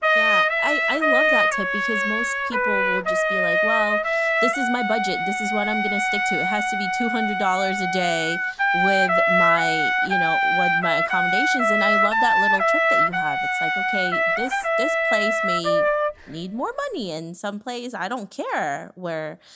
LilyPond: \new Staff \with { instrumentName = "trumpet" } { \time 4/4 \tempo 4 = 119 dis''4 e''4 dis''4 cis''4~ | cis''4 b'4 dis''2 | e''4 fis''2.~ | fis''1~ |
fis''4 g''4 e''4 fis''4 | g''4. e''8 fis''4 e''4 | a''4 e''4 fis''2 | e''8 fis''16 g''16 e''2 d''4 | }